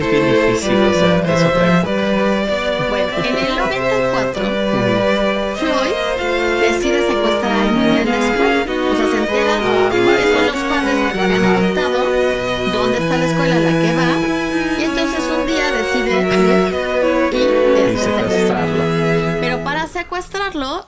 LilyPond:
<<
  \new Staff \with { instrumentName = "violin" } { \time 4/4 \tempo 4 = 97 c''4 d''4 e''4 d''4~ | d''4 e''2 d''4~ | d''4 dis''4 f''4 d''4 | dis''4 f''4 dis''2 |
f''4 fis''4.~ fis''16 dis''4~ dis''16~ | dis''4 gis''2.~ | gis''4 fis''4 e''4 dis''8 cis''8 | b'4 dis''4 e''2 | }
  \new Staff \with { instrumentName = "violin" } { \time 4/4 a'4 b'4 c''4 b'4 | d''4. c''16 b'16 c''4 b'4~ | b'4 c''2 ais'4~ | ais'4 gis'4 fis'4 b'8 ais'8 |
gis'4 cis''8 b'8 ais'4 b'4~ | b'1 | cis''2 b'16 ais'8. b'4 | fis'4 b'8 a'8 gis'2 | }
  \new Staff \with { instrumentName = "viola" } { \time 4/4 e'4 f'4 g'2~ | g'1~ | g'2 f'2 | dis'8 cis'8 b8 cis'8 dis'4 gis'8 fis'8 |
f'8 dis'8 cis'4 fis'2~ | fis'4 e'2.~ | e'4 fis'2~ fis'8 e'8 | dis'8 cis'8 b2. | }
  \new Staff \with { instrumentName = "cello" } { \time 4/4 a4 g8 f8 e8 f8 g4 | b4 c'4 c4 g4~ | g4 c'8 ais8 a4 ais8 gis8 | g8 dis8 gis8 ais8 b8 ais8 gis4 |
cis'8 b8 ais8 gis8 fis4 b4 | b,4 e2 e'8 dis'8 | cis'8 b8 ais4 fis4 b4 | a4 gis8 fis8 e2 | }
>>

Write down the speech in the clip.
es bien difícil, o sea, es otra época. Bueno, en el 94, Floyd decide secuestrar al niño en la escuela. O sea, se entera A de quiénes son los padres que lo habían Ajá. adoptado, dónde está la escuela a la que va, y entonces un día decide ir y, este, y secuestrarlo. Pero para secuestrarlo,